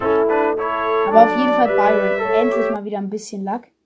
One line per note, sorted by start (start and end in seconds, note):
0.00 1.11 A3
0.00 0.27 C#4
0.00 0.56 E4
0.00 0.27 A4
0.29 0.57 D4
0.29 0.56 B4
0.57 1.09 E4
0.57 1.38 A4
0.57 1.12 C#5
1.09 1.67 F#3
1.09 1.65 D4
1.09 1.64 D5
1.38 2.21 D5
1.64 2.24 G3
1.64 2.18 B4
1.64 2.75 E5
2.18 2.45 A4
2.18 2.76 C#5
2.24 2.76 A3
2.50 2.76 G4